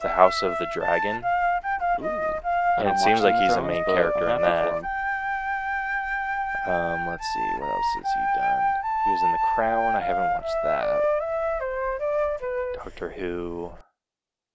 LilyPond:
\new Staff \with { instrumentName = "flute" } { \time 4/4 \tempo 4 = 150 e''2 a''4 f''4 | g''8 f''8 dis''4 f''4 g''4 | f''4 dis''4 d''2 | g''1~ |
g''2 a''4 ais''4 | g''2 a''2 | g''4 f''4 e''4 d''4 | e''4 c''4 d''4 b'4 | }